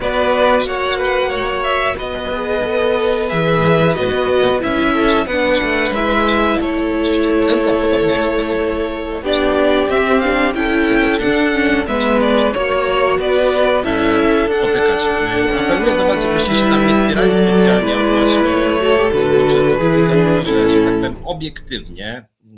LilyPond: <<
  \new Staff \with { instrumentName = "violin" } { \time 4/4 \tempo 4 = 91 d''4 fis''4. e''8 dis''4~ | dis''4 e''4 dis''4 e''4 | fis''4 e''4 cis''2~ | cis''2 d''4 e''8 f''8 |
g''4 fis''4 e''8 d''8 cis''4 | d''4 e''4 fis''2~ | fis''4 e''4 d''2 | cis''4 b'2 a'4 | }
  \new Staff \with { instrumentName = "violin" } { \time 4/4 b'4 cis''8 b'8 cis''4 b'4~ | b'2.~ b'8 a'8 | b'2 a'2~ | a'2 g'2 |
a'2 b'4 cis''4 | b'4 a'2. | b'2 a'4 b'4~ | b'8 a'4. gis'4 e'4 | }
  \new Staff \with { instrumentName = "viola" } { \time 4/4 fis'2.~ fis'8 gis'8 | a'4 gis'4 fis'4 e'4 | d'4 e'2.~ | e'2 d'4 c'8 d'8 |
e'4 d'8 cis'8 b4 fis'4~ | fis'4 e'4 d'2~ | d'4 e'4 fis'4 e'4~ | e'8 fis'16 g'16 fis'4 e'8 d'8 cis'4 | }
  \new Staff \with { instrumentName = "cello" } { \time 4/4 b4 ais2 b4~ | b4 e4 b4 cis'4 | b8 a8 gis4 a2~ | a2 b4 c'4 |
cis'4 d'4 gis4 ais4 | b4 cis'4 d'4. cis'8 | b8 a8 g4 fis4 gis4 | a4 d4 e4 a,4 | }
>>